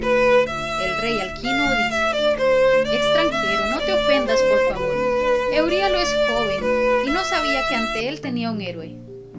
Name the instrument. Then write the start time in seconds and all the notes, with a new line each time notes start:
violin
0.02 B4
0.46 E5
1.44 F5
1.90 E5
2.12 D5
2.38 C5
2.84 D5
3.31 E5
3.79 D5
4.25 C5
4.75 B4
5.68 D5
6.61 B4
7.06 E5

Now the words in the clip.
El rey Alquino dice, Extranjero, no te ofendas, por favor. Euríalo es joven y no sabía que ante él tenía un héroe.